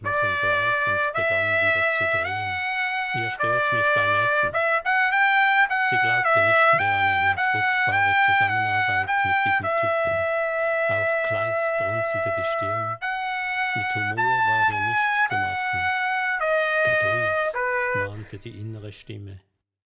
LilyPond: \new Staff \with { instrumentName = "trumpet" } { \time 4/4 \tempo 4 = 106 d''2 e''2 | fis''2 d''2 | e''8 fis''8 g''4 fis''4 e''4 | g''4 fis''4 g''4 fis''4 |
g''4 e''2.~ | e''2. fis''4~ | fis''4 a''4 gis''4 fis''4~ | fis''4 dis''2 b'4 | }